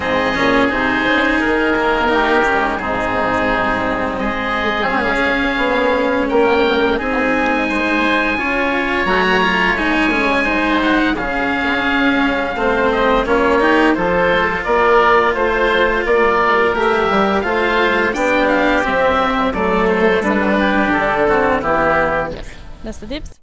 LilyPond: <<
  \new Staff \with { instrumentName = "oboe" } { \time 4/4 \tempo 4 = 86 dis''4 c''4 ais'2 | gis'2 dis''4 f''4~ | f''4 g''4 gis''2~ | gis''4 ais''4 gis''4. fis''8 |
f''2~ f''8 dis''8 cis''4 | c''4 d''4 c''4 d''4 | e''4 f''4 g''8 f''8 e''4 | d''8 c''8 b'4 a'4 g'4 | }
  \new Staff \with { instrumentName = "oboe" } { \time 4/4 gis'2. g'4 | dis'2 gis'2~ | gis'4 ais'4 gis'4 c''4 | cis''2. c''4 |
gis'2 c''4 f'8 g'8 | a'4 ais'4 c''4 ais'4~ | ais'4 c''4 g'2 | a'4. g'4 fis'8 e'4 | }
  \new Staff \with { instrumentName = "cello" } { \time 4/4 c'8 cis'8 dis'4. ais8 dis'8 cis'8 | c'2. cis'4~ | cis'2 dis'2 | f'4 fis'8 f'8 dis'8 cis'8 dis'4 |
cis'2 c'4 cis'8 dis'8 | f'1 | g'4 f'4 d'4 c'4 | a4 d'4. c'8 b4 | }
  \new Staff \with { instrumentName = "bassoon" } { \time 4/4 gis,8 ais,8 c8 cis8 dis2 | gis,2 gis4 cis'4 | b4 ais4 c'4 gis4 | cis'4 fis4 gis2 |
cis4 cis'4 a4 ais4 | f4 ais4 a4 ais4 | a8 g8 a4 b4 c'4 | fis4 g4 d4 e4 | }
>>